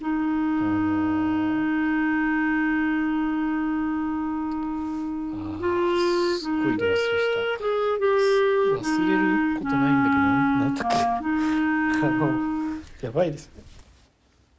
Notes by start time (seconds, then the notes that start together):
0.00 D#4
5.60 F4
6.40 D#4
6.78 A#4
7.59 G#4
7.99 G4
8.80 D#4
9.60 C#4
10.80 A#3
11.20 D#4